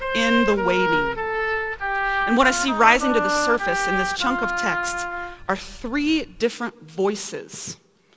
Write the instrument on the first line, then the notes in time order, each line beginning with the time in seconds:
oboe
0.00 C5
0.56 A#4
1.15 A4
1.80 G4
2.40 F4
2.66 D#4
2.99 D4
3.58 G4
4.19 F4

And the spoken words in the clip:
in the waiting. And what I see rising to the surface in this chunk of text are three different voices,